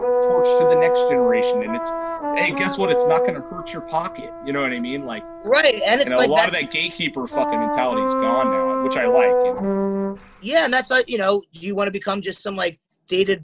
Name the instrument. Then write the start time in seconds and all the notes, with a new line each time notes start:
trombone
0.00 B3
1.65 E4
2.20 D4
2.50 C#4
2.78 B3
3.34 E4
7.30 D4
7.90 C4
8.99 B3
9.59 G3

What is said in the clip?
torch to the next generation and it's hey guess what it's not going to hurt your pocket you know what i mean like Right, and you it's know like a lot of that gatekeeper fucking mentality is gone now which i like you know Yeah, and that's like you know, do you want to become just some like dated